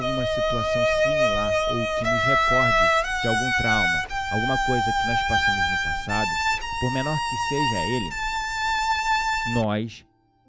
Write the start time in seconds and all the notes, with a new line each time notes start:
0.00 D#5
2.03 E5
3.04 F#5
4.09 G5
6.08 A5
6.61 A#5
8.10 A5